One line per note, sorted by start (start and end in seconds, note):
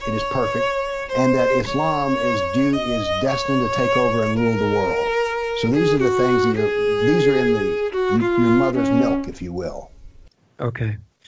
0.00 1.09 C#5
1.09 1.63 C5
1.65 2.73 C#5
2.73 3.27 D#5
3.27 4.36 C#5
4.36 5.72 A#4
5.74 6.00 G#4
6.00 6.54 F#4
6.55 7.92 G#4
7.92 8.19 F#4
8.20 8.73 F4
8.73 9.28 C#4